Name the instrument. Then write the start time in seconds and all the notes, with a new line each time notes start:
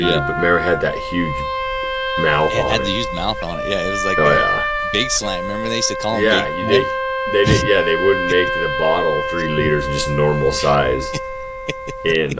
oboe
0.00 F4
0.84 C5
3.46 D5
5.20 C5